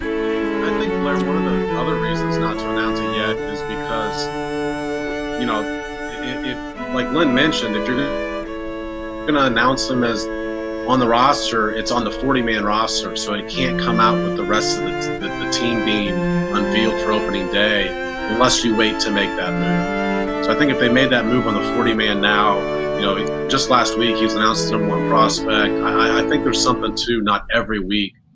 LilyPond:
<<
  \new Staff \with { instrumentName = "violin" } { \time 4/4 \tempo 4 = 71 a'2 b'4 cis''4 | fis''1 | e''4 d''4 cis''2~ | cis''1 |
d''4 f''4 g''4 a''4~ | a''4 g''4 a''4 f''4 | e''8 d''8 e''4 d''2 | cis''4 b'4 a'2 | }
  \new Staff \with { instrumentName = "violin" } { \time 4/4 e'4 fis'8 a'4 gis'8 a'4~ | a'1 | b'2 a'2~ | a'1~ |
a'2 c''2~ | c''4. ais'8 a'2~ | a'4. g'8 fis'2 | e'4. d'8 cis'2 | }
  \new Staff \with { instrumentName = "viola" } { \time 4/4 cis'2 e'2 | d'1 | b4 e'2.~ | e'1 |
f'2 e'4 f'4~ | f'4. e'4. d'4~ | d'4 cis'4 a2~ | a4 gis4 e2 | }
  \new Staff \with { instrumentName = "cello" } { \time 4/4 a8 gis8 fis4 e4 a,4 | d2 d'2 | gis2 a2~ | a2 ais4 a4 |
f4 d4 c4 f8 g8 | a8 ais8 c'4 cis'4 f8 g8 | a4 a,4 d2 | a4 e4 a,2 | }
>>